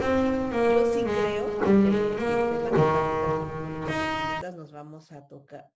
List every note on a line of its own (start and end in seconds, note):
0.00 0.51 C4
0.51 1.05 A#3
1.05 1.61 G#3
1.64 1.91 G3
1.91 2.18 G#3
2.18 2.73 A#3
2.76 3.87 D#3
3.88 4.41 D#4